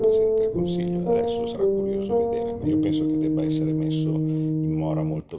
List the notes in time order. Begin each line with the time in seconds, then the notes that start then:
0.00 A3
0.54 F3
1.05 A#3
1.57 G3
2.09 A#3
2.62 D#3